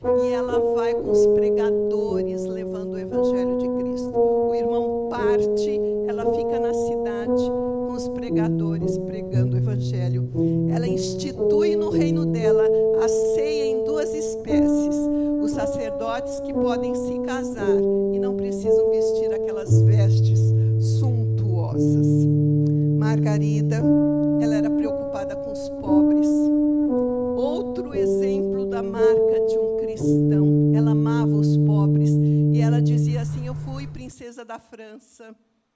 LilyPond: \new Staff \with { instrumentName = "tuba" } { \time 4/4 \tempo 4 = 58 b8 ais8 gis4 fis4 b4 | ais4 gis4 ais4 b4 | e8 fis8 b,4 e8 fis8 gis8 e8 | a2 d'4 cis'4 |
b4 g4 a4 a,4~ | a,4 d2 d'4 | cis'4 d'4 b4 g4 | a4 d2. | }